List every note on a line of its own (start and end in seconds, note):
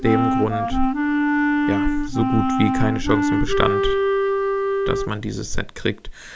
0.00 0.47 C4
0.47 0.70 A#3
0.70 0.93 C4
0.93 2.09 D4
2.10 3.02 C4
3.02 3.47 D4
3.47 5.09 G4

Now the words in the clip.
dem Grund ja, so gut wie keine Chancen bestand, dass man dieses Set kriegt.